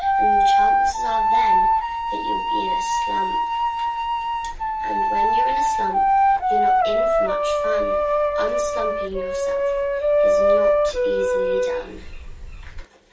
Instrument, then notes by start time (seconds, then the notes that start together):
flute
0.00 G5
0.93 A5
1.80 A#5
4.58 A5
5.92 G5
6.40 F#5
6.81 E5
7.27 D5
9.12 C#5
10.00 D5
10.93 B4